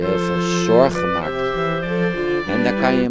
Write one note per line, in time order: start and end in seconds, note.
0.00 1.21 F3
0.00 1.22 F4
0.00 0.93 A4
0.00 0.92 C5
0.93 1.20 B4
0.93 1.22 D5
1.20 1.52 C3
1.20 1.84 G4
1.20 2.43 C5
1.20 1.81 E5
1.54 1.83 E3
1.81 2.14 F3
1.81 2.14 A4
1.81 3.04 D5
2.14 2.45 D3
2.14 2.44 F4
2.45 3.06 G3
2.45 2.76 D4
2.45 3.06 B4
2.76 2.89 E4
2.89 3.04 F4